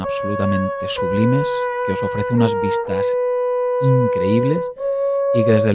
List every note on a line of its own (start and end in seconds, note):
0.01 0.96 C#5
0.96 2.37 B4
2.37 2.84 A#4
2.86 4.76 B4
4.76 5.71 C#5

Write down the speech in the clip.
absolutamente sublimes, que os ofrece unas vistas increíbles y que desde